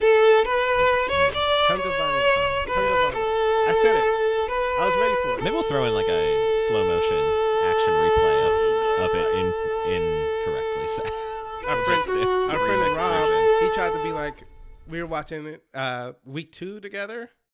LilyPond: \new Staff \with { instrumentName = "violin" } { \time 4/4 \tempo 4 = 134 a'4 b'4. cis''8 d''4 | cis''2 b'4 a'4~ | a'2 b'2 | a'1~ |
a'1~ | a'1~ | a'2 b'4 fis'4 | b'4 a'2. | }